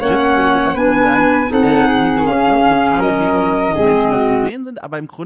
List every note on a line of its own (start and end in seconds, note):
0.00 0.75 A#3
0.00 0.75 C#4
0.00 0.74 C#5
0.00 0.76 F#5
0.74 1.50 B3
0.74 1.46 D4
0.74 1.49 B4
0.74 1.52 G#5
1.46 2.25 C4
1.46 2.21 D#4
1.46 1.87 A4
1.53 2.26 F#5
1.87 2.99 G#4
2.25 2.99 C#4
2.25 3.76 C#4
2.25 3.01 F5
2.99 3.74 F#3
2.99 3.74 A#4
2.99 4.50 D#5
3.74 4.50 G#3
3.74 4.50 C4
3.74 4.11 G#4
4.11 4.49 F#4